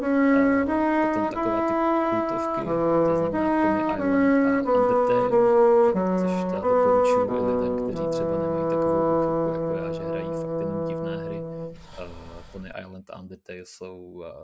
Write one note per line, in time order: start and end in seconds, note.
0.00 0.66 C#4
0.66 1.32 D#4
1.34 2.65 E4
2.65 3.31 E3
3.31 3.97 D#4
3.97 4.63 C#4
4.65 5.30 B3
5.30 5.93 A#3
5.93 6.59 F#3
6.61 7.26 B3
7.26 7.92 B2
7.92 11.71 E3